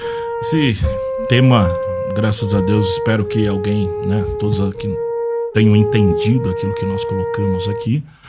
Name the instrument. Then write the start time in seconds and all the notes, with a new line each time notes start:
horn
0.00 A#4
0.82 C5
2.38 A#4
3.14 G#4
4.74 A#4
5.52 G#4
6.31 A#4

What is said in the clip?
Esse tema, graças a Deus, espero que alguém, né, todos aqui tenham entendido aquilo que nós colocamos aqui.